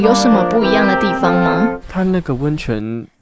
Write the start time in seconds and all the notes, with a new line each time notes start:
0.00 G3 A#3 D4 A#4
0.29 F3
0.58 E3 C4 G4
0.89 C3
1.20 F3 F4 A4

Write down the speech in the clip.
有什么不一样的地方吗？它那个温泉。